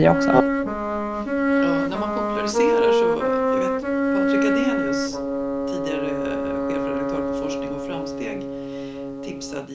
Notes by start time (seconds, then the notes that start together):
0.02 C#4
0.65 G#3
1.25 C#4
1.92 G#3
2.53 A#3
3.19 C4
3.82 C#4
5.11 C#3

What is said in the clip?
det också. Ja. ja. när man populariserar så, jag vet Patrik Adenius, tidigare chefredaktör på Forskning och framsteg, tipsade